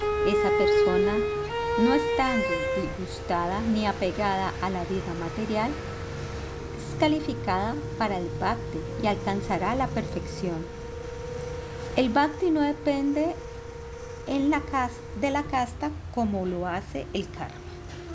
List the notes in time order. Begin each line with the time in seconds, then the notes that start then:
0.00 G#4
1.48 A#4
2.23 C5
2.96 A#4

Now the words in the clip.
esa persona, no estando disgustada ni apegada a la vida material, calificada para el bhakti y alcanzará la perfección. El bhakti no depende en la de la casta como lo hace el karma.